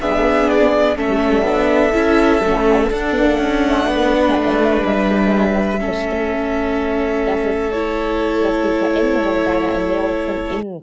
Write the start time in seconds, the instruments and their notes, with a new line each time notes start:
0.00 cello B3, viola D4, violin G#4 E5
0.49 violin D5
0.96 cello A3, viola C#4, violin A4 E5
1.42 cello B3, viola D4
1.92 cello C#4, viola E4
2.42 cello A3, viola C#4
2.89 viola D4, cello D4, violin F#5
3.37 cello C#4
3.86 cello B3, violin B4
4.34 cello A3
4.85 cello G3, violin E5
5.79 cello A3, viola C#4, violin A4
7.71 viola E4, violin C#5